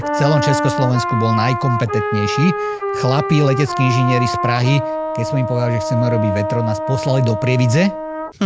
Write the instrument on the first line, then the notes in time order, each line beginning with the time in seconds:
trombone
0.01 D4
0.93 F4
1.88 G#4
2.79 G4
3.67 F4
4.62 D#4